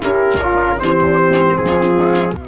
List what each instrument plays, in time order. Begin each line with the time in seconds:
0.00 tuba C#4, trombone E4, horn G4, trumpet A#4
0.39 horn F4, trombone F4
0.78 tuba E3, trombone C4, horn G4, trumpet C5
1.57 tuba F3, horn F4, trumpet G#4